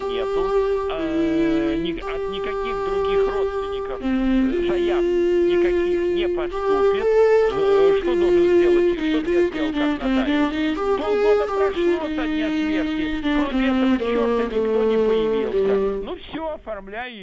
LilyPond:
\new Staff \with { instrumentName = "viola" } { \time 4/4 \tempo 4 = 120 g'2 e'2 | g'1 | c'4 f'2.~ | f'4 g'4 a'4 g'4 |
f'2 dis'8 f'8 dis'8 d'8 | c'8 d'8 dis'8 g'8 gis'4 g'8 f'8 | dis'2~ dis'8 d'8 c'4 | ais4 a2 g4 | }